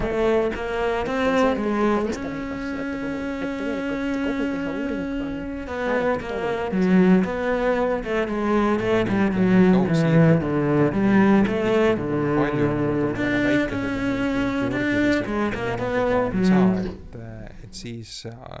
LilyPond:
\new Staff \with { instrumentName = "cello" } { \time 4/4 \tempo 4 = 114 a4 ais4 c'4 gis4 | cis'1~ | cis'2~ cis'8. b4 ais16~ | ais8. fis4 b4. a8 gis16~ |
gis8. a8 g8 fis4 e4 d16~ | d8. g4 a4 d4~ d16~ | d4 d'4 cis'2 | d'4 gis8 ais8 b4 fis4 | }